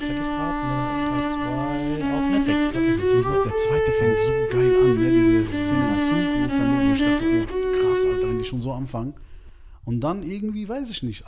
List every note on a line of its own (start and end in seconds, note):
0.00 2.00 D4
2.00 2.46 C#4
2.46 2.71 D4
2.73 2.98 E4
2.98 3.22 F#4
3.22 3.47 G4
3.50 4.50 A4
4.50 4.96 F#4
4.96 5.46 E4
5.51 6.48 D4
6.48 6.98 C#4
6.98 7.20 D4
7.20 7.45 E4
7.49 8.49 F#4